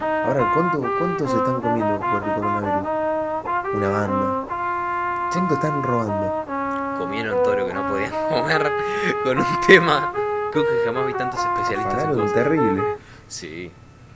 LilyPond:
\new Staff \with { instrumentName = "trombone" } { \time 4/4 \tempo 4 = 148 dis'4 f'4 g'4 c'4 | d'8 dis'8 f'8 dis'8 f'8 d'8 dis'4~ | dis'8 f'8 g'4 c'4 f'4~ | f'2. dis'4 |
cis'2 b4 cis'4 | dis'4 gis'2 f'4~ | f'4 gis'4 ais'4 gis'8 fis'8 | f'4 fis'4 gis'4 a'8 gis'8 | }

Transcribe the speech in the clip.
Ahora, ¿cuánto, ¿cuánto se están comiendo por el coronavirus? Una banda. ¿Cuánto están robando? comieron todo lo que no podían comer con un tema. Creo que jamás vi tantos especialistas en cosas. terrible. Sí.